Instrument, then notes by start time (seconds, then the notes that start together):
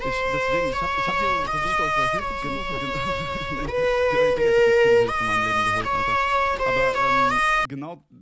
viola
0.00 C5
0.73 C#5
1.46 D#5
2.19 C#5
3.67 B4
4.37 A#4
5.08 D#5
5.84 C#5
6.59 C5
6.94 C#5
7.30 D#5